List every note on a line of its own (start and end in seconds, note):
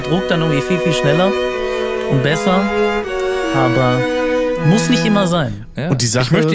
0.00 1.52 B3
0.00 2.28 F#4
0.00 3.06 B4
0.00 2.28 D#5
1.52 2.28 A3
2.29 3.03 G#3
2.29 3.04 G#4
2.29 3.03 F5
3.03 3.79 A#3
3.03 3.42 F#4
3.03 3.81 C#5
3.03 4.55 F#5
3.43 3.81 E4
3.81 4.56 B3
3.81 4.55 D#4
3.81 5.33 B4
4.55 5.32 E3
4.55 5.31 B3
4.55 5.36 G#5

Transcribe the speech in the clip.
Druck dann irgendwie viel, viel schneller und besser. Aber muss nicht immer sein. Ja. Und die Sache- Ich möchte